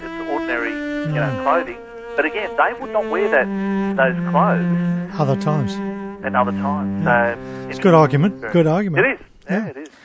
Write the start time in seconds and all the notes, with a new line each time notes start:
0.00 E4
0.57 D4
1.10 C4
1.68 A#3
2.82 A3
3.39 G3
3.95 F3
5.09 G3
6.22 G2
7.31 C3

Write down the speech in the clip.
It's ordinary, you know, hmm. clothing. But again, they would not wear that clothes Other times. another time. So It's a good argument. Good argument. It is. Yeah, it is.